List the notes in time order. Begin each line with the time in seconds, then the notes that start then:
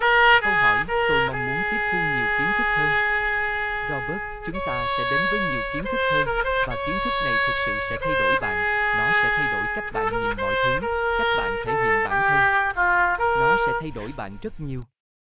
0.00 A#4
0.41 G#4
0.88 A#4
1.32 G#4
4.53 C#5
5.84 C5
6.26 A#4
6.44 C5
6.70 C#5
8.01 C5
8.41 G#4
9.94 A4
10.11 A#4
10.37 C5
10.81 A#4
11.65 A4
12.09 G4
12.75 F4
13.18 A#4